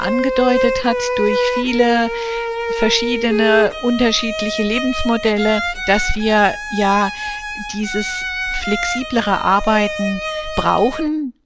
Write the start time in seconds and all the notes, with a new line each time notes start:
0.00 C5
0.82 B4
1.66 A#4
3.28 G#4
3.71 D#5
5.36 F5
5.75 F#5
6.19 G#5
7.82 F#5
8.62 F5
9.00 D#5